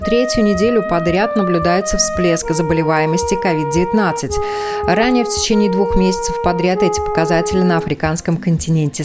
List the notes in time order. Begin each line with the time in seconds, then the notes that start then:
0.00 D#5
1.19 D5
1.79 D#5
2.40 A#4
4.24 G#4
5.48 A#4
6.70 G#4